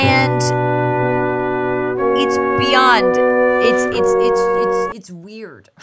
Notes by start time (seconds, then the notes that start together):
0.00 B2 D4 F#4 B4
1.01 B3
1.96 A#3 C#4 C#5
2.93 B3 D5
3.90 F#3 A#3
3.97 C#5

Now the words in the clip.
and it's beyond. It's it's it's it's it's weird.